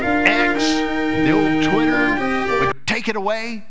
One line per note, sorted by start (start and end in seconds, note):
0.00 0.57 D4
0.00 0.55 F4
0.00 2.16 A#4
0.00 0.55 F5
0.55 1.11 D#4
0.55 1.91 D#4
0.55 2.71 G5
1.13 1.66 D#3
1.66 1.91 D#4
1.91 2.18 D4
1.91 2.17 F4
2.17 2.45 C4
2.17 2.71 G4
2.17 2.46 D#5
2.47 2.72 A#3
2.47 2.72 D5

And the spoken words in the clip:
X, the old Twitter, would take it away?